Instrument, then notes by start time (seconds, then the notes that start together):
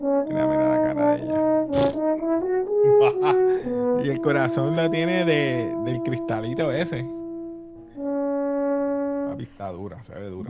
horn
0.00 C#4
0.23 D#4
0.94 D4
1.19 D#4
1.67 C#4
1.94 D#4
2.18 E4
2.41 F#4
2.66 G#4
3.13 F#4
3.64 B3
4.08 E4
7.95 C#4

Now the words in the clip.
Mira, mira la cara de ella. y el corazón la tiene de, del cristalito ese. Papi está dura, se ve dura.